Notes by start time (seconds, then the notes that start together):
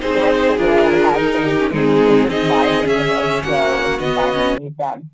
0.00 C4 D#4 G#4 C5
0.57 D4 F4 A#4
1.14 D#4
1.43 G4
1.57 C#4
1.71 G#3 C4 D#4 G#4
2.27 C4 D#4 G#4 D#5
2.83 C#4 E5
3.42 A#3 F#4 F#5
3.99 B3 D#5
4.33 C#4